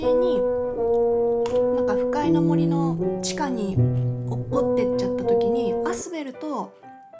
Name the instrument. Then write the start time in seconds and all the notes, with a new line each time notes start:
tuba
0.01 B3
0.77 A#3
1.50 B3
2.22 E3
2.98 F#3
3.75 B2
4.51 B3
5.24 A#3